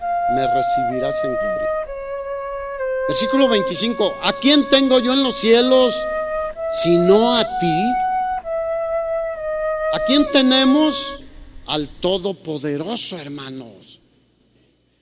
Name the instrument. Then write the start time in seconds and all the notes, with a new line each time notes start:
flute
0.00 F5
0.91 D#5
1.85 C#5
2.78 C5
3.72 C#5
5.58 D#5
6.54 E5
7.46 F#5
8.43 E5
9.36 D#5
10.26 C#5